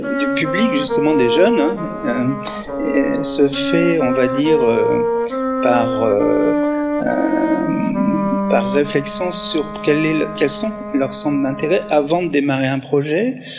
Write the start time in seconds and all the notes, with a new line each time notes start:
0.02 C#4
0.43 C4
0.88 A#3
1.74 G#3
2.66 C#3
3.51 C#4
3.98 C4
4.43 A#3
5.29 C4
6.16 D4
7.05 D#4
7.93 G3
8.82 G#3